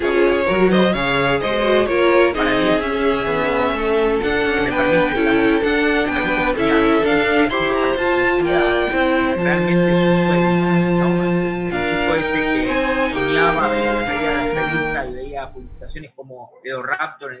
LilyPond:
<<
  \new Staff \with { instrumentName = "violin" } { \time 4/4 \tempo 4 = 128 cis''4. dis''8 f''4 dis''4 | cis''4 dis''4 e''2~ | e''4 fis''4 g''2 | fis''4 g''4 e''4 f''4 |
c'''8 ais''8 a''4 g''2 | a''1~ | a''4 f''4 g''4 gis''4 | g''4 f''2 g''4 | }
  \new Staff \with { instrumentName = "violin" } { \time 4/4 gis'4 ais'8 c''8 cis''4 c''4 | ais'4 gis'2. | a'2 b'4 a'4~ | a'4 b'4 a'2 |
c''2 d''4 c''4~ | c''1~ | c''4 ais'2 c''4 | g'4 c''4 ais'2 | }
  \new Staff \with { instrumentName = "viola" } { \time 4/4 f'4 fis'4 gis'4. fis'8 | f'4 dis'4 cis'2~ | cis'4 d'2 e'4 | d'2 e'4 d'4 |
g'4 f'2 e'4 | f'1~ | f'2 dis'2~ | dis'2 d'4 ais4 | }
  \new Staff \with { instrumentName = "cello" } { \time 4/4 cis'4 fis4 cis4 gis4 | ais4 c'4 cis'4 b4 | a4 d'8 cis'8 b4 cis'4 | d'4 b4 cis'4 d'4 |
e'4 f'4 ais4 c'4 | f1~ | f4 d'4 dis'4 c'4 | ais4 gis4 ais4 dis4 | }
>>